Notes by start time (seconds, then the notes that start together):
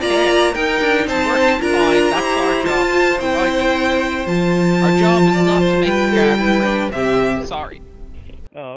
0.00 A#3 F4 D5 A#5
0.52 D#4 A#4 G5
0.80 D4
1.07 C4 C5 A5
1.60 D4 F4 A#4 A#5
2.12 E4 G4 C5
2.62 F4 A5
2.69 F4
3.19 C4 E4 G5
4.26 F3 F4 A5
5.33 D5
5.59 C5
5.82 G3 B4 G5
6.11 A4
6.39 E4 B4
6.63 D4
6.90 C3 C4 G4 E5